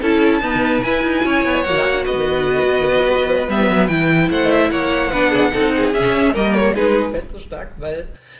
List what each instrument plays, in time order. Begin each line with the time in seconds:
0.00 cello C#4, viola E4, violin A4 A5
0.41 viola B3, cello D#4, violin B4
0.82 cello E4, viola E4, violin G#5
1.03 cello D#4
1.24 cello C#4, violin C#5
1.44 cello B3
1.63 cello A#3, viola F#4, violin F#5
2.05 cello B3, violin B4 D#5
3.48 cello G3, viola B3, violin E5
3.68 cello F#3
3.87 cello E3, viola E4, violin G5
4.30 cello A3, violin C5 F#5
4.51 violin E5
4.70 cello A#3, violin C#5 F#5
5.11 cello B3, viola D4, violin B4
5.30 violin G#4
5.51 cello C4, viola D#4, violin A4
5.76 violin G#4
5.93 cello C#4, viola C#4, violin E5
6.32 cello G3, viola A#3, violin A#4 D#5
6.54 violin C#5
6.74 cello G#3, viola D#4, violin G#4 B4